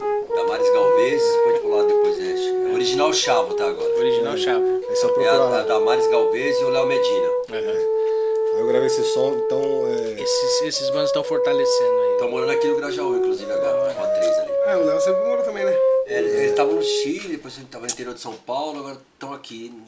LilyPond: \new Staff \with { instrumentName = "horn" } { \time 4/4 \tempo 4 = 112 gis'8 ais'8 b'4 ais'4 gis'4 | fis'2 b'8 gis'8 ais'4 | fis'4 b'4. a'4. | b'2 a'2~ |
a'2. b'4 | cis''4 b'2 ais'4 | fis'4 cis''4 dis''4 cis''4~ | cis''4 c''4 gis'2 | }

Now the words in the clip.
Damares Galvez, depois de falar depois, é, é original Chavo, tá agora. Original Chavo. É só É procurar a, a lá. Damares Galvez e o Léo Medina. Aham. Aí eu gravei esse som, então. É, Esses, esses manos estão fortalecendo aí. Estão morando aqui no Grajaú, inclusive, agora, na Rua 3 ali. É, o Léo sempre morou também, né? É, eles estavam no Chile, depois estavam no interior de São Paulo, agora estão aqui